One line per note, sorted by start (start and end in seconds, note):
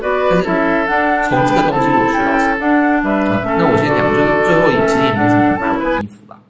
0.00 0.44 B3
0.00 0.42 F#4
0.00 0.43 B4
0.00 0.44 D5
0.42 0.87 C#4
0.42 0.85 E4
0.42 1.29 A4
0.42 0.86 E5
0.86 1.73 D4
0.86 1.32 D4
0.86 1.29 F#5
1.29 1.71 B3
1.29 1.72 B4
1.29 1.71 G5
1.71 2.13 C4
1.71 2.57 E4
1.71 3.01 A4
1.71 2.13 A5
2.13 2.59 C#4
2.13 2.56 G5
2.57 3.41 D4
2.57 3.02 D4
2.57 3.02 F#5
3.03 3.43 G3
3.03 3.47 B4
3.03 3.86 E5
3.41 3.85 A3
3.41 3.84 C#4
3.41 5.79 A4
3.86 4.72 D3
3.86 4.72 F#4
3.86 4.71 D5
4.72 5.15 A3
4.72 5.14 C#4
4.72 5.15 E5
5.14 5.57 D4
5.14 5.58 D4
5.14 5.56 F#5
5.56 5.79 C#4
5.56 6.01 E4
5.56 5.77 A5
5.79 6.01 B3
5.79 6.00 B4
5.79 6.01 G#5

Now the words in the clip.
但是从这个东西我学到什么？啊，那我先讲，就是最后其实也没什么人买我的衣服吧。